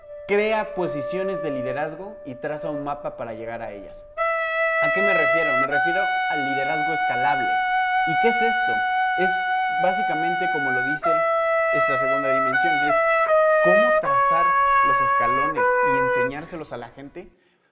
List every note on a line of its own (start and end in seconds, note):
0.00 4.17 D5
4.17 5.69 E5
5.70 11.01 F#5
11.02 12.52 E5
12.52 12.88 F#5
12.88 13.26 E5
13.27 14.03 D#5
14.04 15.56 C#5
15.56 16.32 B4